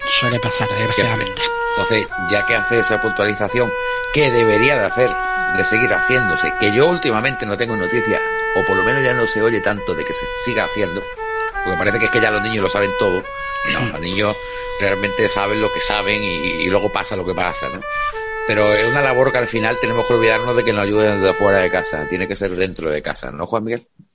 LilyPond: \new Staff \with { instrumentName = "oboe" } { \time 4/4 \tempo 4 = 86 cis''8 b'4. ais'4 fis'4~ | fis'4 b'4 a'4 fis'4~ | fis'2. a'4~ | a'2 b'2 |
a'8 g'8 fis'4 b'4 cis''4 | b'1~ | b'4 cis''8 d''8 a'2 | b'2 a'2 | }